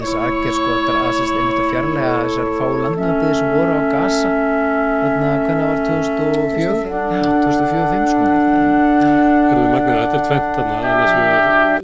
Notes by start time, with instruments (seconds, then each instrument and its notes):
0.00 bassoon A3, clarinet E4, flute C#5, oboe C#5
1.96 oboe A4
2.95 clarinet C#4, flute E5
6.87 bassoon D4, clarinet D4, flute F#5
10.81 oboe G4, flute E5